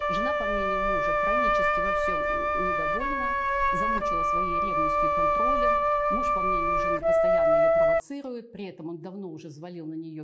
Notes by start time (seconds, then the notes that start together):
0.00 D5
3.00 C#5
4.00 D5
7.01 E5